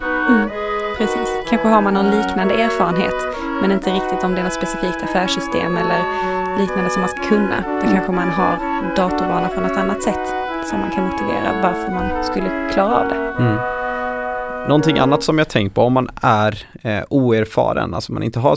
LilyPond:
<<
  \new Staff \with { instrumentName = "flute" } { \time 4/4 \tempo 4 = 126 b'8 cis''8 dis''4 fis''4 gis''4 | fis''4 e''4 dis''4 cis''8. e''16 | fis''4 gis''2. | a''2 gis''2 |
fis''4 gis''4 a''8 gis''8 fis''4 | e''4 fis''4 gis''2 | fis''2 e''4 fis''8 e''8 | dis''2. cis''4 | }
  \new Staff \with { instrumentName = "oboe" } { \time 4/4 fis'4 b'2. | ais'4 cis''4 b'4 ais'4 | b'2. cis''4~ | cis''2 d''4 cis''8 b'8 |
a'4 d''4 cis''8 b'8 a'8 b'8 | cis''4 b'2 cis''4~ | cis''4 b'8 a'8 gis'4 fis'4~ | fis'1 | }
  \new Staff \with { instrumentName = "clarinet" } { \time 4/4 dis'4 gis'4 fis'4 e'8 dis'8 | cis'4 fis'2 e'4 | fis'4 e'2. | fis'2. f'4 |
fis'4 e'8 d'8 e'4 fis'4~ | fis'2 e'2~ | e'4 dis'4 e'4 cis'4 | b2. cis'4 | }
  \new Staff \with { instrumentName = "bassoon" } { \time 4/4 b8 ais8 gis4 dis4 e4 | fis4 ais4 b4 cis'4 | dis'4 e'4. dis'8 cis'8 b8 | a8 gis8 fis4 b4 cis'4 |
d'4 cis'8 b8 cis'4 d'4 | cis'4 dis'4 e'8 dis'8 cis'8 b8 | a4 b4 cis'4 ais4 | b2. ais4 | }
>>